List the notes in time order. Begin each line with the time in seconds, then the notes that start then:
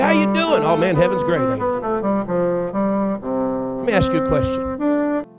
0.00 G3
0.44 A3
0.93 B3
1.34 C4
1.58 B3
1.81 A3
2.01 G3
2.27 F3
2.72 G3
3.21 C3
3.89 C4
4.78 D4